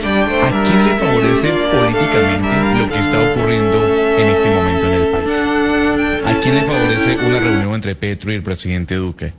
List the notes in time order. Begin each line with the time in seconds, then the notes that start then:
0.00 G3 D4 D5 G5
0.26 A3 C5
0.51 G3 A#4 E5
0.98 A3 C#4 A4
1.22 G4
1.42 A#3 D4 F4 D5
1.70 G4
1.91 A3 A4 F5
2.40 G3 A#4 E5
2.63 F5
2.74 G5
2.89 D3 A4 F5
3.35 A3 C#4 E5
5.24 D4 F#5
5.97 G5
6.20 C#4 E4 A5
6.44 A3 C#4
6.70 B3 D4 G5
6.93 C#4 E4
7.15 D4 F#4 F#5
7.38 C#4 E4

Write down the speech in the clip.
¿a quién le favorece políticamente lo que está ocurriendo en este momento en el país? ¿A quién le favorece una reunión entre Petro y el presidente Duque?